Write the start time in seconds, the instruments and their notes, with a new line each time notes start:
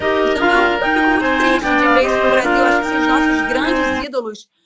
0.00 cello D#4, clarinet G4 D#5, oboe A#4
0.37 cello D4, clarinet F4 F5
0.81 clarinet D#4 G5, cello D#4
1.20 cello C4, oboe C5, clarinet G#5
1.61 cello B3, clarinet D4 G5, oboe D5
1.83 clarinet F5
2.00 cello C4, clarinet G4 D#5, oboe C5
2.41 cello D4, clarinet F4 F5, oboe A#4
2.82 cello D#4, clarinet D#4 G5
3.61 cello C4, oboe C5, clarinet G#5